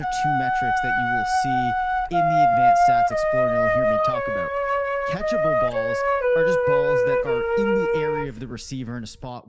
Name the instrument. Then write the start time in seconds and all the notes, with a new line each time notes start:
flute
0.00 F#5
2.11 F5
3.10 D#5
4.13 C#5
5.19 D#5
5.72 C#5
6.21 B4
7.25 A#4